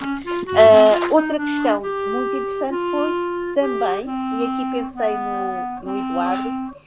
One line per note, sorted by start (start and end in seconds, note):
0.00 0.20 C#4
0.24 0.45 F4
0.45 0.67 F#4
0.69 0.91 C4
0.91 1.13 F4
1.13 1.35 D#4
1.35 1.80 D4
1.80 2.68 G4
2.68 3.58 F4
3.58 4.03 G4
4.03 4.92 C4
4.93 5.82 B3
5.83 6.72 C4